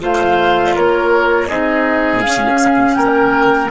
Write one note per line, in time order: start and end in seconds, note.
0.00 0.76 A3
0.00 1.48 F4
0.00 0.75 C5
0.00 0.76 F5
0.75 1.49 A#3
0.75 1.48 A#4
0.75 1.48 C#5
1.48 2.23 C4
1.48 2.23 D#4
1.48 2.96 G#4
1.48 2.21 D#5
2.21 3.70 C#4
2.21 2.96 C#4
2.21 2.94 F5
2.94 3.70 A#3
2.94 3.70 A#4
2.94 3.68 G5